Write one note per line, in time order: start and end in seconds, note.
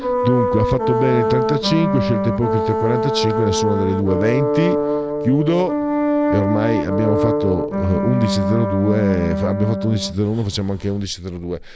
0.00 0.77 B3
0.77 1.58 A3
1.62 2.40 G3
2.40 4.02 A3
4.04 5.65 D3
5.65 6.86 D4
6.86 7.67 D3
7.70 10.14 G3